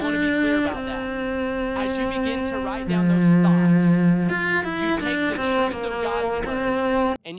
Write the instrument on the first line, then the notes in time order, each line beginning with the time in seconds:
cello
0.00 D4
0.72 C4
2.86 F3
4.29 F4
4.64 E4
5.00 D4
5.36 C4
5.71 A#3
6.44 C4